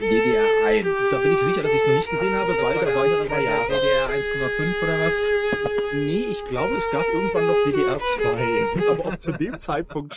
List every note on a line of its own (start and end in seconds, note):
0.00 0.82 A4
0.82 1.63 G4
1.63 2.04 A4
2.05 2.85 A#4
2.85 3.26 G#4
3.28 3.69 A#4
3.69 4.07 C5
4.07 6.52 G#4
6.55 7.34 A#4
7.34 7.73 G#4
7.73 7.94 F#4
7.99 8.18 B4
8.18 8.36 G#4
8.36 8.77 A#4
8.78 8.99 G#4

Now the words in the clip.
DDR 1. Da bin ich sicher, dass ich es noch nicht gesehen habe, weil da war ich zwei Jahre. DDR 1,5 oder was? Nee, ich glaube, es gab irgendwann noch DDR 2. Aber ob zu dem Zeitpunkt